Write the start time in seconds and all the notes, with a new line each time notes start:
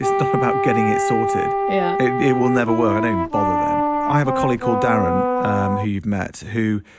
0.01 G4
2.61 E4
3.28 D4
4.22 C4
4.59 B3